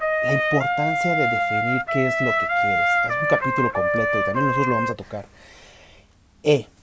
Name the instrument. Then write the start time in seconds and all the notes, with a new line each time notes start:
trumpet
0.00 D#5
0.60 F5
1.87 E5
2.48 F5
3.09 D5
3.41 C5
3.74 D5
4.34 C5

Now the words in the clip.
La importancia de definir qué es lo que quieres. Es un capítulo completo y también nosotros lo vamos a tocar. E,